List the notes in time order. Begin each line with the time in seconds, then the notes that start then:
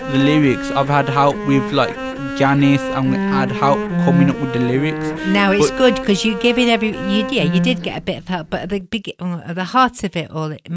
0.00 C4
0.44 C#4
0.88 A#3
1.32 G#3
1.72 A#3
1.94 C4
2.16 C#4
2.61 C4
3.05 G3
3.48 G#3
3.89 F3
4.31 A#3
4.74 D#3
5.17 D#4
5.40 D4
5.64 C4
6.06 A#3
6.93 C4
7.38 F3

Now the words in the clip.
the lyrics, I've had help with like Janice and we had help coming up with the lyrics. Now it's But- good because you give it every you yeah you did get a bit of help, but at the big at the heart of it all,